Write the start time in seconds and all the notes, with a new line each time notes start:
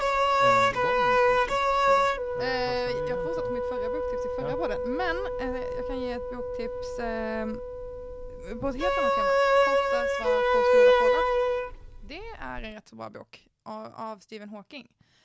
0.00 C#5
0.74 B4
1.48 C#5
2.17 B4
8.79 C#5
10.23 B4